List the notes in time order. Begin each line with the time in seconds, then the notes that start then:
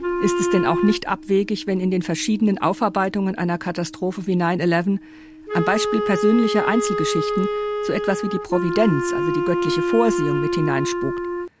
0.00 F4
0.98 D#4
5.47 G#4
8.49 F4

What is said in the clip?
ist es denn auch nicht abwegig, wenn in den verschiedenen Aufarbeitungen einer Katastrophe wie 9-11 am Beispiel persönlicher Einzelgeschichten so etwas wie die Providenz, also die göttliche Vorsehung mit hineinspukt,